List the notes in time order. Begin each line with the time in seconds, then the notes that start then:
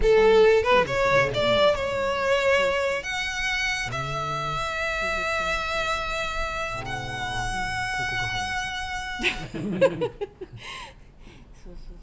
0.02 A4
0.63 B4
0.86 C#5
1.33 D5
1.75 C#5
3.03 F#5
3.91 E5
6.85 F#5